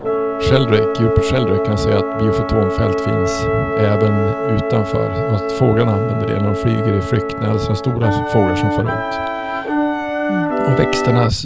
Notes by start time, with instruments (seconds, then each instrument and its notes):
0.00 tuba A3, trombone C#4, horn A4, trumpet E5
8.01 tuba D4, trombone D4, trumpet F#5
8.83 tuba C#4, trombone E4, trumpet G5
9.67 trombone D4, tuba D4, trumpet F#5
10.49 tuba B3, horn G4, trumpet E5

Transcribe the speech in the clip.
Sheldrake, Rupert Sheldrake kan säga att biofotonfält finns även utanför och att fåglarna använder det när de flyger i flykt, när alltså stora fåglar som far runt. Mm. Och växterna,